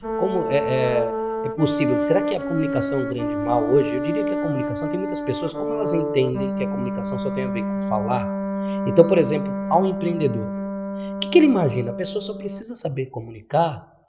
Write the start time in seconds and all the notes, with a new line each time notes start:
0.02 A3
1.56 D4
2.35 C#4
3.17 D4
5.52 D3
6.33 G3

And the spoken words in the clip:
Como é, é é possível. Será que a comunicação é um grande mal hoje? Eu diria que a comunicação tem muitas pessoas, como elas entendem que a comunicação só tem a ver com falar. Então, por exemplo, ao empreendedor, o que, que ele imagina? A pessoa só precisa saber comunicar